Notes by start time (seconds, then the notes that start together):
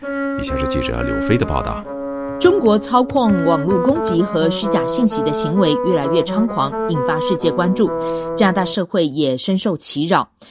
0.02 C#4
0.46 C4
0.95 C#4
1.40 G#3
1.83 C#3
3.22 C#4
3.67 B3
3.93 A3
4.17 G#3
4.39 F#3
4.60 E3
5.09 A3
5.53 B3
6.01 E3
6.26 F#3
6.46 G#3
6.70 A3
6.92 B3
7.39 B2
7.84 E3